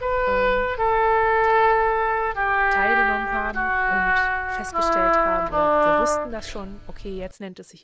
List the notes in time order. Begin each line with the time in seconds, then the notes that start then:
0.00 B4
0.78 A4
2.35 G4
3.53 F#4
4.72 E4
5.50 D4